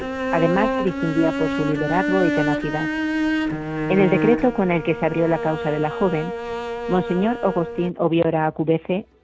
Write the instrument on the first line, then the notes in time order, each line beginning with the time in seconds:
cello
0.00 C4
0.87 C#4
1.75 D4
2.61 D#4
3.51 D#3
4.39 A#3